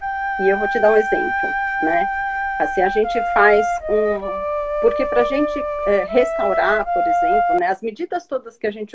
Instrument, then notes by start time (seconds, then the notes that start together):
flute
0.00 G5
3.03 F5
3.80 D#5
4.20 D5
6.07 E5
6.84 F5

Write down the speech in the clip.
E eu vou te dar um exemplo, né? Assim, a gente faz um porque para a gente é, restaurar, por exemplo, né, as medidas todas que a gente